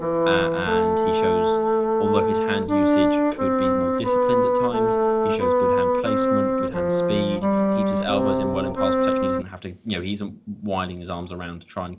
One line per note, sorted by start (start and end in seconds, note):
0.00 0.65 E3
0.65 2.67 A3
2.67 3.34 D4
3.37 4.03 C4
4.03 4.70 B3
4.71 5.38 A3
5.38 6.03 B3
6.03 6.70 C4
6.73 7.40 F3
7.40 8.05 G3
8.05 8.73 C3
8.75 9.42 C4